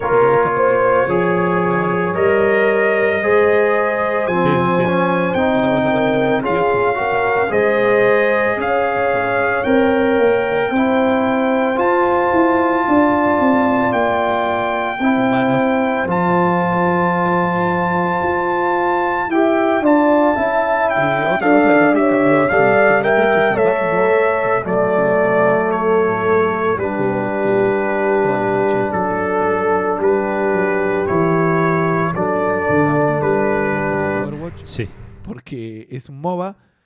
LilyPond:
<<
  \new Staff \with { instrumentName = "trumpet" } { \time 4/4 \tempo 4 = 56 cis''2 dis''2 | gis''4 g''4 f''4 dis''4 | f''4 g''2 a''4~ | a''4 g''2 a''4~ |
a''2 g''8 a''4 g''8 | f''8 e''8 f''8 g''8 e''4 d''4 | cis''4 b'2 a'4 | b'4 cis''4 d''4 b'4 | }
  \new Staff \with { instrumentName = "horn" } { \time 4/4 ais'8 c''8 cis''2 c''4~ | c''4. ais'8 gis'8 ais'8 c''4 | cis''2 c''2 | d''2 c''2~ |
c''2 e''8 d''8 e''4 | d''8 cis''8 d''8 e''8 cis''4 d''4 | a'4 g'2 a'4 | g'2 a'4. g'8 | }
  \new Staff \with { instrumentName = "trombone" } { \time 4/4 f'4 gis'4 ais'4 gis'4 | c'8 cis'8 dis'4 f'8 fis'8 gis'4~ | gis'4 ais'4 e'4 f'4~ | f'2 e'4 f'4~ |
f'2 g'8 f'8 e'4 | a'8 g'8 a'8 ais'8 a'4 a4~ | a4 d'2.~ | d'4 e'4 d'2 | }
  \new Staff \with { instrumentName = "tuba" } { \time 4/4 ais4 f4 g4 gis4 | f4 c'4 cis'4 gis4 | cis'4 c'8 ais8 c'4 f'8 e'8 | d'8 c'8 ais4 c'4 f4~ |
f4 f'4 e'8 d'8 cis'4 | d'4 g4 a4 fis4~ | fis4 g2 fis4 | g8 fis8 e4 fis8 d8 g4 | }
>>